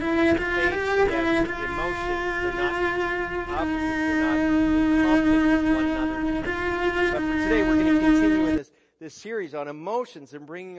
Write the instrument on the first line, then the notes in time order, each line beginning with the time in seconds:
cello
0.00 E4
0.38 F4
0.71 G4
1.09 E4
1.46 F4
3.57 D#4
6.45 F4
7.16 D#4